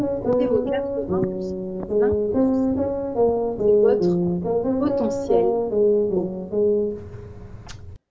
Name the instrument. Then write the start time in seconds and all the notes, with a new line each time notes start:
tuba
0.00 C#4
0.24 B3
0.64 C#4
1.08 F#3
1.89 G#3
2.33 C4
2.76 C#4
3.15 A#3
3.58 G#3
3.99 F3
4.44 A#3
4.64 C4
4.86 C#4
5.28 A#3
5.70 G#3
6.09 F#3
6.51 G#3